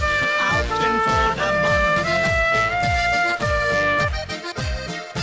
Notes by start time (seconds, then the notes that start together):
0.00 D5
0.69 A4
1.39 D5
2.04 E5
2.70 F5
3.40 D5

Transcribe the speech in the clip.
auf den Vordermann.